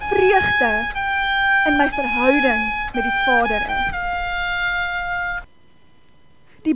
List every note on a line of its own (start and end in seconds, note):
0.00 0.94 G#5
0.94 1.92 G5
1.92 2.91 G#5
2.93 3.43 G5
3.43 3.67 G#5
3.67 3.92 G5
3.92 5.40 F5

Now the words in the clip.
vreugde in my verhouding met die Vader is. Die